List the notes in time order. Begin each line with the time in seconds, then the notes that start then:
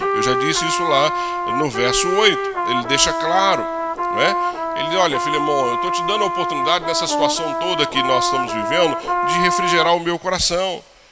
0.00 G4
0.55 F4
1.73 G4
2.55 F4
2.84 E4
3.97 F4
4.54 E4
5.13 F4
6.81 E4
7.08 D4
7.35 E4
7.94 F4
8.47 E4
9.06 F4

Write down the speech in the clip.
Eu já disse isso lá no verso 8. Ele deixa claro, não é? Ele diz: Olha, Filemão, eu estou te dando a oportunidade nessa situação toda que nós estamos vivendo de refrigerar o meu coração.